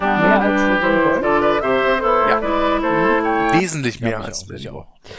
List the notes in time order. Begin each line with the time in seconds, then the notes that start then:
0.00 G3 B3 D4 G4
0.20 C4 A4
0.39 D4 G4 B4
0.79 E3 E4 C5
1.19 D3 F4 A4 D5
1.41 B4
1.60 C3 G4 C5 E5
1.84 C4
1.98 B3 E4 A4 C5
2.22 A3
2.40 G#3 E4 B4 D5
2.81 A3 A4 C5
3.23 C#5 G5